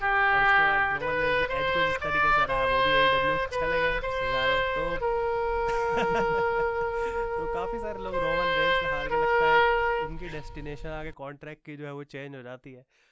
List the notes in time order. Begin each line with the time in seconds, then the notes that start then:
0.00 G4
1.00 B4
1.48 C5
2.00 D5
2.48 C5
3.51 B4
4.02 C5
5.00 A#4
8.11 C5
9.09 A#4